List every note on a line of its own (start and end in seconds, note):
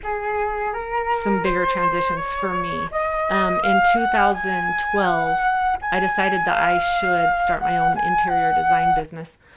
0.03 0.73 G#4
0.73 1.44 A#4
1.44 2.16 C5
2.16 2.88 C#5
2.91 3.62 D#5
3.62 3.96 F5
3.96 4.32 F#5
4.33 5.04 G#5
5.04 5.76 F#5
5.81 6.49 G#5
6.49 7.58 F5
7.58 7.95 F#5
7.95 8.28 G#5
8.28 9.00 F#5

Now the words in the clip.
some bigger transitions for me um, in 2012 I decided that I should start my own interior design business.